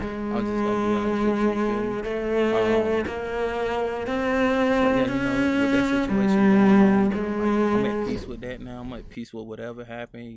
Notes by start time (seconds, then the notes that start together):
0.00 G#3
2.03 A3
3.06 A#3
4.07 C4
5.08 C#4
6.08 G3
7.13 G#3